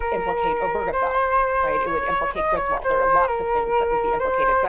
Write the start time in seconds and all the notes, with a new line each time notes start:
0.00 A#4
0.92 C5
1.86 C#5
2.35 D#5
2.55 C#5
2.83 C5
3.27 A#4
4.19 C5